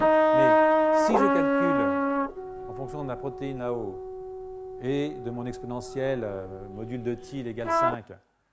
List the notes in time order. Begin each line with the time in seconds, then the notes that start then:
0.00 D#4
1.16 C#4
2.29 F#4
7.65 E4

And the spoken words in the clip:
Mais si je calcule en fonction de ma protéine là-haut et de mon exponentiel module de t égale 5,